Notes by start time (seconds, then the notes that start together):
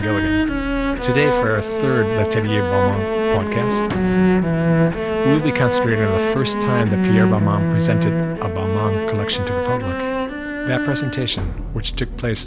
0.00 D#4
0.48 C#4
0.97 B3
1.46 A3
2.45 B3
2.93 A3
3.40 G#3
3.93 F#3
4.42 E3
4.94 A3
5.39 B3
5.89 A3
6.37 G#3
6.88 F#3
7.39 E3
8.36 A3
9.32 B3
9.80 C4
10.29 D4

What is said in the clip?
Gilligan. Today, for our third L'Atelier Balmain podcast, we will be concentrating on the first time that Pierre Balmain presented a Balmain collection to the public. That presentation, which took place